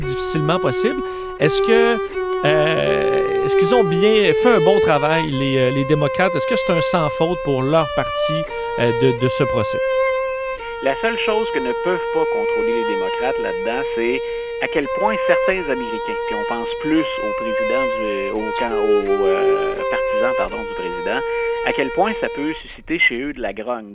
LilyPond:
\new Staff \with { instrumentName = "violin" } { \time 4/4 \tempo 4 = 85 fis'2 g'4 fis'4 | g'2 a'4 ais'8 c''8~ | c''2. d''4 | ais'4 c''2 ais'4~ |
ais'1~ | ais'4 c''4 ais'2 | c''2 ais'8 gis'8 g'4 | c''4 ais'2. | }